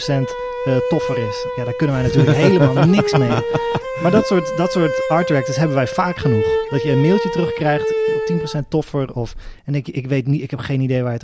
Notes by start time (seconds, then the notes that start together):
0.00 B4
1.93 A#4
2.86 G#4
3.33 A#4
3.81 C5
6.19 A4
6.67 A#4
7.63 A4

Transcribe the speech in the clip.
10% eh, toffer is, ja, daar kunnen wij natuurlijk helemaal niks mee. Maar dat soort, dat soort art directors hebben wij vaak genoeg. Dat je een mailtje terugkrijgt, ik wil 10% toffer, of en ik, ik weet niet, ik heb geen idee waar je het